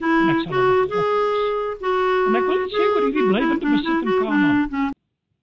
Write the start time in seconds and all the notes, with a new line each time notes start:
0.00 E4
0.49 F#4
0.87 G#4
1.80 F#4
2.70 G#4
3.12 F#4
3.36 E4
3.60 D4
3.82 E4
4.03 F#4
4.27 D4
4.68 C#4